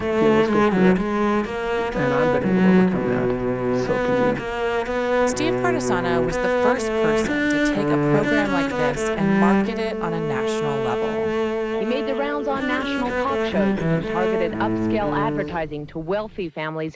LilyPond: \new Staff \with { instrumentName = "cello" } { \time 4/4 \tempo 4 = 124 a4 gis8 fis8 gis4 ais4 | b4 fis4 b,2 | b4 ais4 b4 b,4~ | b,4 b4 a4 d'4 |
d4 d'8 cis'8 b8 a8 g4 | a1~ | a2 d'8 cis'8 b8 a8 | g8 e8 a4 a,4 d4 | }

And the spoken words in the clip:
You know, let's go through it. And I've been able to overcome that. So can you. Steve Cartisano was the first person to take a program like this and market it on a national level. He made the rounds on national talk shows and targeted upscale advertising to wealthy families